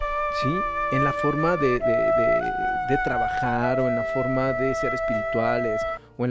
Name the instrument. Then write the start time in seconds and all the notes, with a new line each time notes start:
flute
0.00 D5
1.80 E5
2.39 F#5
3.61 E5